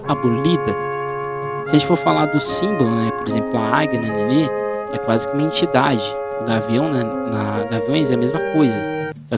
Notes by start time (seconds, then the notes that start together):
0.00 C#3 F4 G#4 C#5
1.65 C#4 F5
2.06 D#4
2.44 C#4 F4 D#5
2.85 C#5
3.26 C4 D#4 D#5
4.07 G#3 G#4 C5
4.86 C#4 C#5 F5
7.10 C4
7.53 A#3 A#4
7.96 G#3
8.33 G3 G5
8.72 D#3